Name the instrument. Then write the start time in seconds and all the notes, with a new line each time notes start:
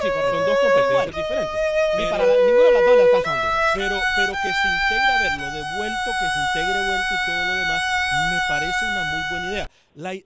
violin
0.00 C#5
1.12 D#5
2.19 B4
3.24 E5
3.79 F#5
4.32 G5
5.38 F#5